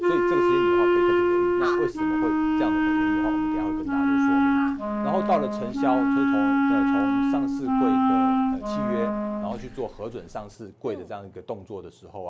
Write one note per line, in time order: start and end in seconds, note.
0.00 1.90 F4
1.94 3.84 D#4
3.84 4.76 C#4
4.76 5.71 G#3
5.73 7.62 C#4
7.62 8.57 C4
8.58 9.53 G#3